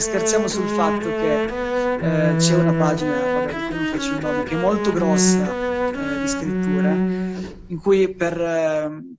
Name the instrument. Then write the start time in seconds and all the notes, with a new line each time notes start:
cello
0.00 A3
0.53 G#3
1.01 A3
1.49 B3
2.01 E3
2.98 B3
3.52 E4
3.72 D#4
3.96 C#4
4.22 B3
4.47 A#3
4.71 G#3
4.98 F#3
5.46 B3
5.94 C#4
6.44 F#3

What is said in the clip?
scherziamo sul fatto che eh, c'è una pagina, vabbè, di cui non faccio il nome, che è molto grossa eh, di scrittura, in cui per, ehm,